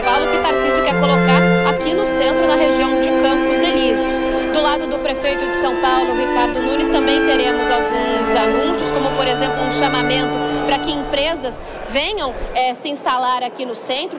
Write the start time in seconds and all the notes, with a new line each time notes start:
0.00 B3 G4 D5 G5
0.24 F5
0.45 C4 C5 E5
0.89 F3 A4 F5
1.78 C4 E4 G5
5.21 F4 A5
5.66 E4
6.11 D4 B4
6.54 C#4 E4 A4
6.99 G5
7.43 D4 F#5
7.91 A3 C#4 E5
8.78 D3 D4 F#5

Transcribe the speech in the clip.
Paulo, que Tarcísio quer colocar aqui no centro, na região de Campos Elíseos. Do lado do prefeito de São Paulo, Ricardo Nunes, também teremos alguns anúncios, como por exemplo um chamamento para que empresas venham é, se instalar aqui no centro.